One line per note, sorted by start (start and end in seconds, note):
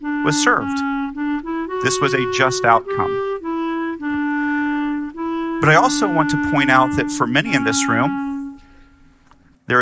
0.00 0.55 D4
0.55 1.12 C#4
1.12 1.41 D4
1.42 1.67 E4
1.67 2.81 F#4
2.84 3.40 G4
3.40 3.97 E4
3.97 5.12 D4
5.13 5.70 E4
5.71 7.41 D4
7.41 8.55 C#4